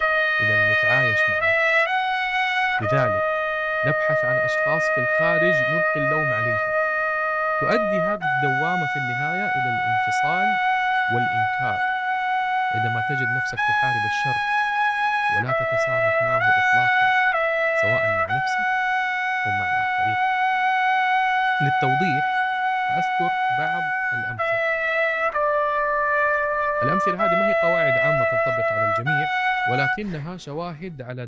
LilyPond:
\new Staff \with { instrumentName = "trumpet" } { \time 4/4 \tempo 4 = 64 dis''4. e''8 fis''4 dis''4~ | dis''1~ | dis''8. fis''2.~ fis''16~ | fis''2~ fis''8 gis''4.~ |
gis''8 e''4 fis''4 e''4 fis''8~ | fis''1~ | fis''2 e''4 d''4~ | d''4 e''2 fis''4 | }